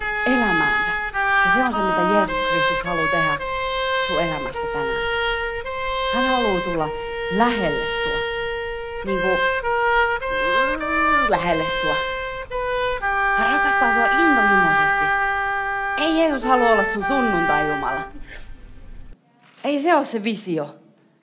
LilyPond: \new Staff \with { instrumentName = "oboe" } { \time 4/4 \tempo 4 = 106 gis'2 g'4 dis'4 | c''4 cis''4 c''2 | ais'2 c''2 | ais'1 |
c''4 ais'4 c''4 d''4 | c''2 b'4 g'4~ | g'1~ | g'4 a'4 g'2 | }